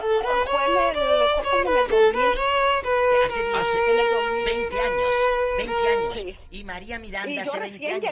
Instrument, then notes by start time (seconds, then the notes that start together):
violin
0.00 A4
0.23 B4
0.46 C#5
0.94 D5
1.43 C#5
1.65 B4
1.90 A4
2.14 B4
2.36 C#5
2.84 B4
3.29 A#4
4.70 B4
5.67 A#4